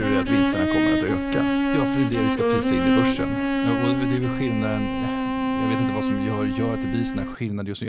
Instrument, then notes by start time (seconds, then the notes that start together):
viola
0.01 C4
0.26 C#4
0.52 D#4
1.06 C#4
2.12 C4
2.38 A#3
2.62 C4
3.15 C#4
4.21 C4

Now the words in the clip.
du dig att vinsterna kommer att öka? Ja, för det är det vi ska prisa in i börsen. Och det är väl skillnaden, jag vet inte vad som gör, gör att det blir sån här skillnad just nu.